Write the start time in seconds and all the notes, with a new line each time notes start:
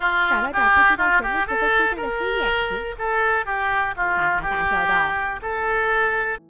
0.00 F4
0.52 G4
0.97 F4
1.22 G4
1.46 A4
1.96 A#4
2.98 A4
3.45 G4
3.96 F4
4.42 G4
5.41 A4